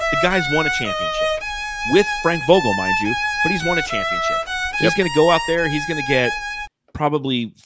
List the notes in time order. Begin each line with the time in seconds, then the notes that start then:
0.00 E5
0.30 F#5
0.84 D#5
1.40 G#5
2.53 A5
3.05 G#5
3.59 F#5
3.89 E5
4.46 F#5
4.72 G#5
5.01 A#5
5.57 G#5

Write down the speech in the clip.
The guy's won a championship with Frank Vogel, mind you, but he's won a championship. He's Yep. going to go out there. He's going to get probably